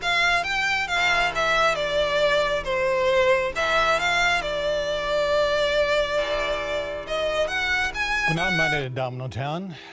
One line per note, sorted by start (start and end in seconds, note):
0.02 0.43 F5
0.43 0.87 G5
0.87 1.31 F5
1.35 1.75 E5
1.75 2.63 D5
2.64 3.52 C5
3.55 3.99 E5
3.99 4.41 F5
4.41 7.06 D5
7.07 7.47 D#5
7.47 7.92 F#5
7.94 8.36 G#5
8.36 8.80 F#5